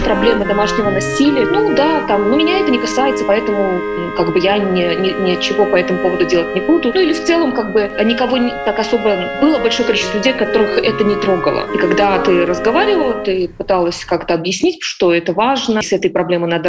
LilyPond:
<<
  \new Staff \with { instrumentName = "trumpet" } { \time 4/4 \tempo 4 = 144 gis'8 ais'8 c''4 dis''4 ais'4 | dis''4 c''2.~ | c''2. dis''4~ | dis''1~ |
dis''1 | f''1 | dis''2 cis''2 | c''4 cis''4 dis''2 | }
  \new Staff \with { instrumentName = "clarinet" } { \time 4/4 dis'4 gis'2 g'4 | ais'4 gis'2.~ | gis'1~ | gis'1~ |
gis'2. c''4 | cis''1~ | cis''4 c''4 gis'2~ | gis'1 | }
  \new Staff \with { instrumentName = "cello" } { \time 4/4 c'4 f'4 dis'2~ | dis'1~ | dis'2~ dis'8. c'4~ c'16~ | c'1~ |
c'2. gis'4~ | gis'2. ais'4~ | ais'4 gis'8 fis'8 f'2 | dis'4 cis'4 c'2 | }
  \new Staff \with { instrumentName = "tuba" } { \time 4/4 gis8 g8 f4 c8 cis8 dis4 | g4 gis2.~ | gis1~ | gis1~ |
gis1 | cis'2~ cis'8 c'8 ais8 gis8 | fis4 gis4 cis2 | gis4 ais4 gis2 | }
>>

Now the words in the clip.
проблема домашнего насилия, ну да, там, ну меня это не касается, поэтому как бы я ни, ни, ничего по этому поводу делать не буду. Ну или в целом как бы никого не, так особо... Было большое количество людей, которых это не трогало. И когда ты разговаривала, ты пыталась как-то объяснить, что это важно, с этой проблемой надо